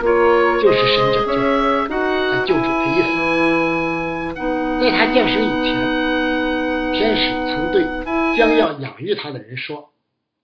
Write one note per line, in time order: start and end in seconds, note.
0.00 0.62 A#3
0.00 0.63 F4
0.00 0.61 A#4
0.00 0.65 C#5
0.61 1.25 G#3
0.61 1.87 G#4
0.61 1.23 C5
0.61 1.27 D#5
1.25 1.86 C#4
1.25 1.86 C#5
1.25 1.89 E5
1.86 2.46 D#4
1.86 2.48 F#4
1.86 8.65 B4
1.86 2.47 F#5
2.46 3.08 E4
2.46 4.34 E4
2.46 4.33 G#5
3.14 4.37 E3
4.35 8.04 B3
4.35 8.07 D#4
4.35 8.05 F#5
8.04 8.35 E4
8.04 8.38 E4
8.04 8.65 G#5
8.37 8.65 D#4